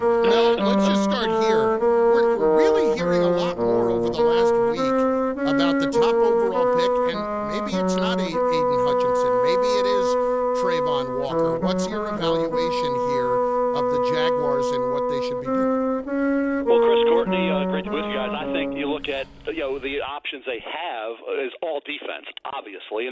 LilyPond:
\new Staff \with { instrumentName = "bassoon" } { \time 4/4 \tempo 4 = 101 ais4 g4 a4 ais4 | dis4 f4 ais,4 ais4 | c'4 cis'4 ais4 b4 | gis4 fis4 b2~ |
b2. e8 fis8 | gis8 e8 b2.~ | b2 c'4 cis'4 | ais4 fis4 gis4 cis4 | }